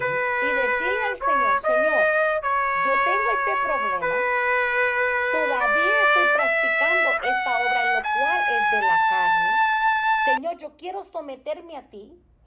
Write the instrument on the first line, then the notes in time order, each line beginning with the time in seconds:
trumpet
0.00 B4
1.20 C#5
1.63 D#5
2.42 C#5
4.00 B4
5.60 D5
6.38 E5
7.23 F#5
8.03 G#5
8.81 A5